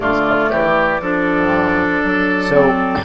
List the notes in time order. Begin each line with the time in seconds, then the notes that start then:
0.00 D3 A3 F4 D5
0.49 E3 G4
1.00 F3 D4 A4
2.03 F#3
2.51 C4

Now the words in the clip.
it is up there. Uh, so